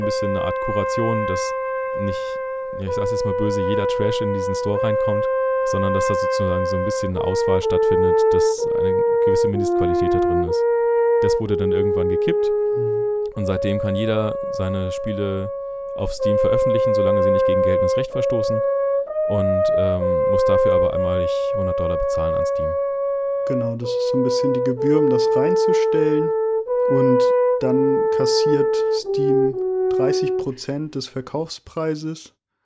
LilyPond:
\new Staff \with { instrumentName = "horn" } { \time 4/4 \tempo 4 = 63 c''2. b'4~ | b'4 c''2~ c''8 ais'8 | a'4 ais'4 f'4 ais'4 | gis'2 cis''2~ |
cis''4 c''2 cis''4 | dis''4 c''4 cis''2~ | cis''4 b'4 a'2 | b'4 a'4. g'8 fis'4 | }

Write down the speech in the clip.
ein bisschen eine Art Kuration, dass nicht, ja, ich sag's jetzt mal böse, jeder Trash in diesen Store reinkommt, sondern dass da sozusagen so ein bisschen eine Auswahl stattfindet, dass eine gewisse Mindestqualität da drin ist. Das wurde dann irgendwann gekippt. Mhm. Und seitdem kann jeder seine Spiele auf Steam veröffentlichen, solange sie nicht gegen geltendes Recht verstoßen und ähm, muss dafür aber einmalig 100 Dollar bezahlen an Steam. Genau, das ist so ein bisschen die Gebühr, um das reinzustellen. Und dann kassiert Steam 30 Prozent des Verkaufspreises.